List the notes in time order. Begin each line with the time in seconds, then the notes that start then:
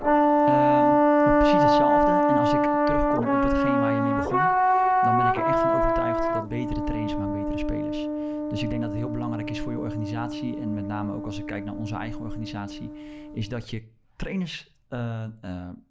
0.00 D4
3.22 C#4
4.30 F#4
5.37 E4
6.43 D4